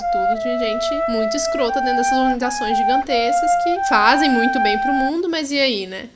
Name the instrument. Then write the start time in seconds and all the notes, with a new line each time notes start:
flute
0.00 F5
0.34 E5
1.67 G5
2.40 G#5
2.70 G5
3.08 F5
3.75 G5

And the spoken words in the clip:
e tudo, de gente muito escrota dentro dessas organizações gigantescas que fazem muito bem pro mundo, mas e aí, né?